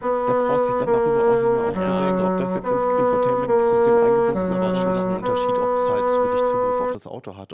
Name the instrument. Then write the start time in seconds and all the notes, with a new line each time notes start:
bassoon
0.01 B3
0.85 A#3
1.74 F#3
2.63 B3
3.47 A#3
4.33 F#3
5.21 B3